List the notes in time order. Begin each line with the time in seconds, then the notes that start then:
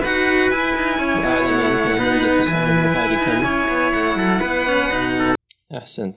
0.00 D#4 F#4 B4 F#5
0.49 E4 G#5
0.75 D#4
0.98 C#4 C#5
1.24 B3
1.47 A3 F#5
1.97 B3 D#4 B4
2.45 E3 E4 G#5
2.94 E4
3.18 D#4
3.43 C#4 C#5
3.68 B3
3.91 A3 F#5
4.15 F#3 A4
4.39 B3 B4
4.66 C#4
4.90 B2 D#4
5.18 A4